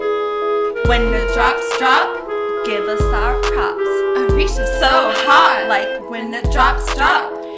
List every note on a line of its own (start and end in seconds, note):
0.00 0.73 G#4
0.73 2.23 A#4
2.26 3.75 G#4
3.75 4.50 G4
4.54 6.01 C5